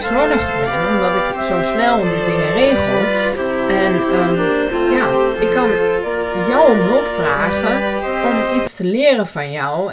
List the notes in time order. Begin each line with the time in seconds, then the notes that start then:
0.00 A3 A4 C5 F5
0.65 B3 G4 D5
1.32 C4 C5 E5
1.99 F3 A4 D5
2.68 G3 G4 B4
3.00 F4
3.34 C3 E4 G4 C5
4.06 C4
4.35 A#3 D4
4.70 A3 C4 F4
5.00 G4
5.34 F3 F4 A4
6.02 A#3 A#4 D5
7.32 G3 G4
7.39 B4
8.01 C4 C5 D#5